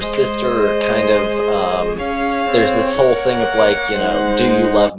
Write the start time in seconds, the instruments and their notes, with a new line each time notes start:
0.00 cello G#3, viola G#4, violin C5 D#5
1.97 cello C#4, violin C#5 F5
2.47 cello C4
2.95 cello A#3, viola A#4, violin F#5
3.93 cello G#3, viola D#4, violin C5